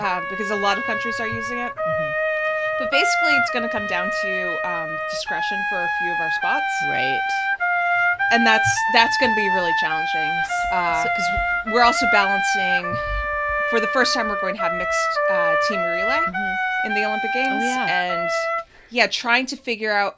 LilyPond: \new Staff \with { instrumentName = "trumpet" } { \time 4/4 \tempo 4 = 103 cis''2. dis''4~ | dis''4 f''4 dis''2~ | dis''4 gis''2 g''4~ | g''4 f''4 g''4 a''4~ |
a''4 g''4 f''2 | e''8 f''8 g''4 d''2~ | d''4 e''4 d''4 e''4 | fis''4 g''2 e''4 | }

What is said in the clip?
uh, because a lot of countries are using it. But basically, it's going to come down to um, discretion for a few of our spots, Right. and that's that's going to be really challenging because we're also balancing. For the first time, we're going to have mixed uh, team relay in the Olympic Games. Mm-hmm. Oh, yeah. and yeah, trying to figure out.